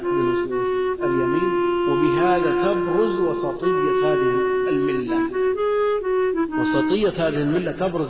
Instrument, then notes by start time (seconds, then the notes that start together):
clarinet
0.00 F4
0.47 F#4
0.98 F4
3.59 F#4
5.04 E4
5.30 F#4
5.54 G#4
6.00 F#4
6.33 E4
6.48 D#4